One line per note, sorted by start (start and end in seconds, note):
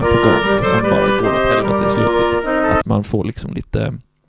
0.00 0.19 A#3
0.00 0.42 F4
0.00 0.61 A#4
0.00 1.20 D5
0.20 0.40 A3
0.40 0.61 G3
0.40 0.61 G4
0.61 0.81 F#3
0.61 0.82 A4
0.61 0.82 C5
0.81 1.21 G3
0.81 2.03 G4
0.81 1.22 B4
1.21 1.61 C3
1.21 1.62 C5
1.21 1.61 D#5
1.61 2.01 G3
1.61 2.62 A#4
1.61 2.42 D5
2.01 2.42 A#3
2.01 2.42 F4
2.42 2.81 C4
2.42 2.81 D#4
2.42 2.81 D#5
2.62 2.81 A4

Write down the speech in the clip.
är på gång och sen bara går åt helvete i slutet. Att man får liksom lite